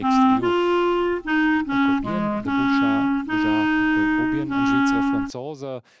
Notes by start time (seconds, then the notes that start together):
0.01 C4
0.40 F4
1.24 D#4
1.65 C#4
2.02 G#3
2.44 C#4
3.26 D#4
4.46 C#4